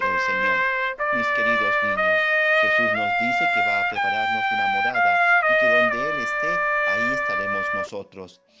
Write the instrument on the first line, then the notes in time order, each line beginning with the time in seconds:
trumpet
0.00 C5
0.98 D5
1.96 D#5
2.94 F5
3.94 G5
4.94 F5
5.42 D#5
5.90 D5